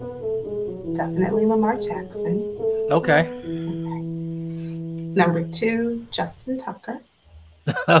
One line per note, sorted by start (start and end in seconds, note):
0.00 0.21 B3
0.21 0.42 A3
0.44 0.66 G#3
0.66 0.84 F#3
0.84 1.26 E3
1.29 1.72 A3
1.72 1.92 G#3
1.92 2.13 F#3
2.13 2.55 G#3
2.59 3.01 A3
3.01 3.43 B3
3.43 5.57 E3